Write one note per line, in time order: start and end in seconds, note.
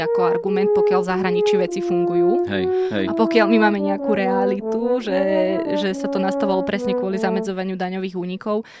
0.00 0.42 A#4
0.42 1.05 G#4
1.07 1.24 F#4
1.24 1.66 G#4
1.67 2.50 F4
2.50 2.92 F#4
2.93 3.77 E4
3.77 3.97 D4
3.97 4.16 C#4
4.16 4.58 B3
4.59 4.80 A3
4.80 5.01 B3
5.06 5.25 C#4
5.25 5.46 D#4
5.46 5.65 E4
5.65 5.86 D4
5.89 6.72 C#4
6.72 7.09 B3
7.09 7.51 A3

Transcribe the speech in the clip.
ako argument, pokiaľ v zahraničí veci fungujú. Hej, hej. A pokiaľ my máme nejakú realitu, že, že sa to nastavalo presne kvôli zamedzovaniu daňových únikov,